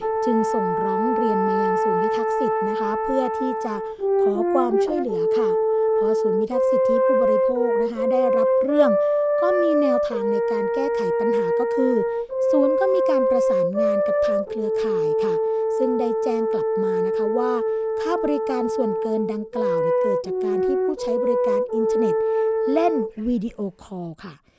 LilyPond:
\new Staff \with { instrumentName = "horn" } { \time 4/4 \tempo 4 = 83 a'1~ | a'4. g'8 f'8 g'16 f'16 a'4~ | a'4 c''4. ais'8 c''4 | d''2 ais'2~ |
ais'4 c''2 d''4 | a'1~ | a'2. b'4 | fis'4 b'4 a'2 | }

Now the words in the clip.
จึงส่งร้องเรียนมายังศูนย์พิทักษ์สิทธิ์นะคะ เพื่อที่จะขอความช่วยเหลือค่ะพอศูนย์พิทักษ์สิทธิผู้บริโภคนะคะ ได้รับเรื่องก็มีแนวทางในการแก้ไขปัญหาก็คือศูนย์ก็มีการประสานงานกับทางเครือข่ายค่ะซึ่งได้แจ้งกลับมานะคะว่าค่าบริการส่วนเกินดังกล่าวเนี่ยเกิดจากการที่ผู้ใช้บริการอินเทอร์เน็ตเล่น video call ค่ะ